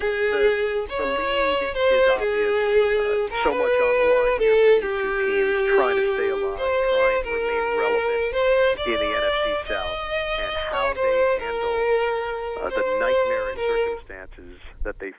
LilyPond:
\new Staff \with { instrumentName = "violin" } { \time 4/4 \tempo 4 = 137 gis'2 cis''2 | c''4 gis'2~ gis'8 ais'8 | b'2 a'4 g'4~ | g'2. c''4~ |
c''8 ais'2~ ais'8 c''4 | d''2 dis''2~ | dis''8 cis''8 c''4 ais'2~ | ais'4 c''2 ais'4 | }